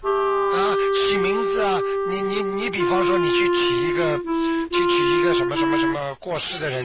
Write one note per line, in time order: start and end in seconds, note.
0.03 2.76 G4
2.76 4.23 F4
4.23 4.66 E4
4.71 5.52 F4
5.52 5.95 E4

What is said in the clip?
哦，啊，起名字啊，你你你，比方说你去起一个，去起一个什么什么什么过世的人。